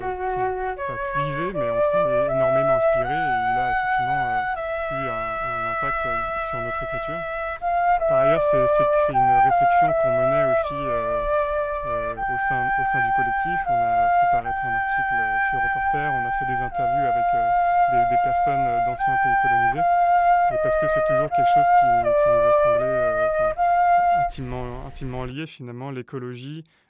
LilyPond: \new Staff \with { instrumentName = "flute" } { \time 4/4 \tempo 4 = 79 fis'4 cis''4 d''4 e''4 | fis''2 e''2~ | e''2 f''8 e''8 d''4 | g''8 f''8 e''4 d''2 |
g''2 f''4 g''4~ | g''2 f''2~ | f''4 g''4 f''4 dis''4 | f''4 d''4 dis''4 f''4 | }